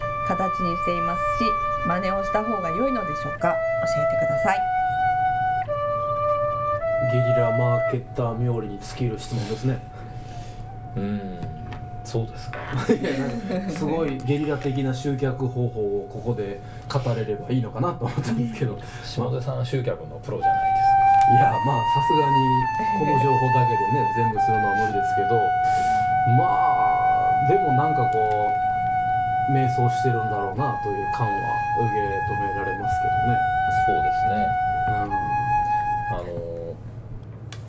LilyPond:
\new Staff \with { instrumentName = "flute" } { \time 4/4 \tempo 4 = 53 d''2. e''4 | fis''4 d''4 e''4 fis''4~ | fis''1~ | fis''1~ |
fis''2 g''4 ais''4 | a''4. g''8 fis''2~ | fis''2. gis''4~ | gis''4 fis''2 gis''4 | }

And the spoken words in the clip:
形にしていますし真似をした方が良いのでしょうか。教えてください。ゲリラマーケッター冥利に尽きる質問ですね。うん。そうですか。すごい ゲリラ的な集客方法をここで語れればいいのかなと思ったんですけど。下出さんは集客のプロじゃないですか。いやまあさすがにこの情報だけでね全部するのは無理ですけど。まあでもなんかこう迷走してるんだろうなという感は受け止められますけどね。そうですね。うん。あの